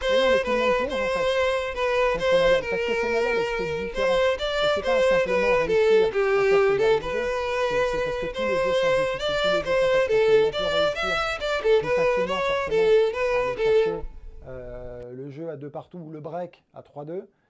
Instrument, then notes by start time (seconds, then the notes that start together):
violin
0.01 C5
0.43 B4
0.89 C5
1.74 B4
2.19 C5
2.61 A#4
3.94 C5
4.38 D5
4.83 C5
5.26 B4
5.67 A4
6.12 G4
6.78 A4
7.01 B4
8.34 C5
9.19 D5
9.64 C5
10.08 A4
10.52 D5
10.95 E5
11.40 D5
11.62 A4
11.83 B4
12.26 C#5
12.69 A4
13.12 B4
13.57 A4